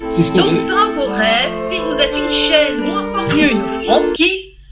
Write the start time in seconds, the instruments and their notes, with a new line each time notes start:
0.00 bassoon A2, clarinet C4, viola E4, violin A4
0.70 bassoon A3
1.04 bassoon G3, clarinet B3
1.38 bassoon F3, clarinet A3, viola A4, violin C5
1.76 bassoon E3
2.08 bassoon D3, clarinet D4
2.78 bassoon G3, violin A#4
3.12 clarinet E4, viola G4
3.34 clarinet D4
3.48 bassoon A3, clarinet C4, violin A4
3.83 bassoon A#3, clarinet D4, viola F4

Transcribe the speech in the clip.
C'est ce qu'on. Donc, dans vos rêves, si vous êtes une chaîne ou encore mieux une franquille,